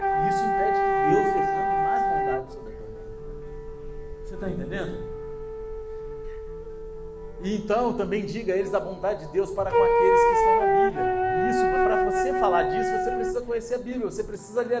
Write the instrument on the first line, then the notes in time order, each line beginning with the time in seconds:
flute
0.00 G4
2.41 A4
9.71 A#4
10.32 A4
10.60 G4
10.93 F#4